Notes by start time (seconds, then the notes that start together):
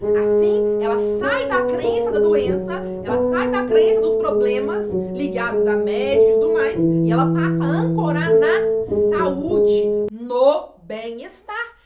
0.01 G#3
1.21 C#4
1.51 B3
1.83 A#3
2.11 G#3
2.45 F#3
3.08 B3
3.68 A3
4.27 G#3
4.90 F#3
5.49 G#3
6.12 A3
6.75 E3
8.25 A3
8.89 G#3
9.16 F#3
9.48 G#3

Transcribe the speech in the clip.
Assim, ela sai da crença da doença, ela sai da crença dos problemas ligados a médicos e tudo mais, e ela passa a ancorar na saúde, no bem-estar.